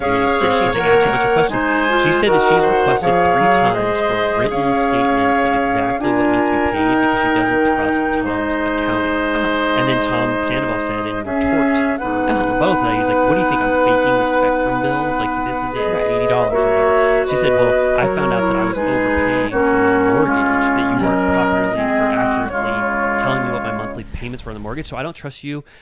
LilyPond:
<<
  \new Staff \with { instrumentName = "flute" } { \time 4/4 \tempo 4 = 80 f''4 fis''4 gis''4 fis''4 | f''4 dis''4 f''2 | gis''4 g''2 dis''4~ | dis''2. e''4 |
fis''1~ | fis''4 dis''4 e''4 dis''4 | cis''4 b'4 cis''2 | dis''2 cis''2 | }
  \new Staff \with { instrumentName = "oboe" } { \time 4/4 cis''2 c''4 ais'8 c''8 | cis''4 c''4 cis''2 | ais'2. c''4~ | c''2. gis'4 |
b'1~ | b'2 cis''4 b'4 | ais'4 gis'4 fis'4 f'4 | ais'4 gis'8 fis'8 f'2 | }
  \new Staff \with { instrumentName = "clarinet" } { \time 4/4 gis'4 ais'4 dis'8 f'8 fis'4 | gis'1 | f'4 dis'2.~ | dis'2. cis'4 |
dis'1~ | dis'4 gis'4 fis'2~ | fis'8 e'8 dis'4 cis'2~ | cis'4 c'4 gis2 | }
  \new Staff \with { instrumentName = "bassoon" } { \time 4/4 cis'8 c'8 ais4 gis4 dis4 | f8 fis8 gis4 cis'2 | d'4 dis'4 dis4 gis4~ | gis2. cis'4 |
b1~ | b2 ais4 b4 | fis4 gis4 ais4 gis4 | fis4 gis4 cis2 | }
>>